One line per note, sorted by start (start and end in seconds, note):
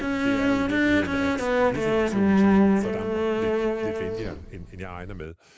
0.00 0.69 C#4
0.69 1.05 D4
1.06 1.38 C#4
1.38 1.74 B3
1.75 2.11 A3
2.11 2.82 G3
2.82 4.25 A3